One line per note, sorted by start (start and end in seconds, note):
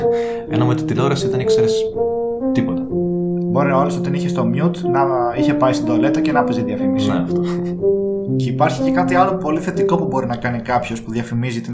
0.00 0.47 A#3
0.47 0.94 D#3
0.94 1.19 F3
1.19 1.43 G3
1.43 1.92 A3
1.95 2.40 A#3
2.40 2.88 C4
2.90 4.82 F3
4.82 5.31 F4
5.36 5.82 D4
5.82 6.31 D#4
6.31 6.78 B3
6.78 7.27 C4
7.28 7.77 F3
7.80 8.27 G3
8.27 8.76 C3
8.77 9.25 C4
9.25 9.74 F#3
9.75 10.23 G3